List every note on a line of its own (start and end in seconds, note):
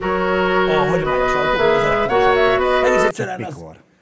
0.00 1.03 F#3
0.00 1.55 F#4
0.00 1.05 A#4
0.00 1.05 C#5
1.03 1.55 B3
1.03 2.08 B4
1.03 1.57 D#5
1.56 1.80 A#3
1.56 2.08 G#4
1.56 2.08 E5
1.80 2.06 G#3
2.08 2.56 A#3
2.08 3.11 F#4
2.08 2.59 C#5
2.08 2.34 F#5
2.35 2.61 E5
2.56 3.09 B3
2.56 2.84 B4
2.56 3.11 D#5
2.84 3.11 A4